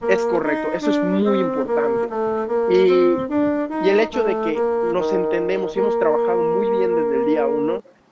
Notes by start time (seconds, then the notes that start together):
0.01 A#3
0.43 D#4
0.81 D4
1.24 C4
1.66 A#3
2.09 A3
2.47 A#3
2.87 C4
3.28 D4
3.69 D#4
4.12 A3
4.54 A#3
4.96 D#3
5.74 A#3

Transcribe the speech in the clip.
Es correcto, eso es muy importante. Y Y el hecho de que nos entendemos y hemos trabajado muy bien desde el día uno